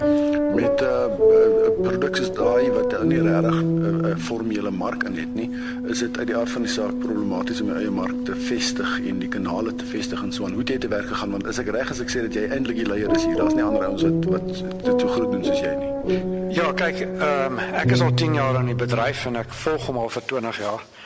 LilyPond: \new Staff \with { instrumentName = "tuba" } { \time 4/4 \tempo 4 = 101 d'4 cis'4 a4 fis4 | b4 e2 b4~ | b1~ | b1~ |
b1~ | b2 e'8 dis'8 cis'8 e8 | fis4 b4 cis'4 fis4~ | fis2 b,2 | }